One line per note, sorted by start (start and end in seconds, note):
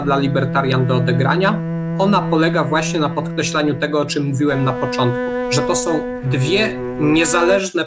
0.00 4.48 E3
4.48 6.25 B3
6.25 7.15 B2
7.16 7.59 B3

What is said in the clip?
dla libertarian do odegrania. Ona polega właśnie na podkreślaniu tego, o czym mówiłem na początku, że to są dwie niezależne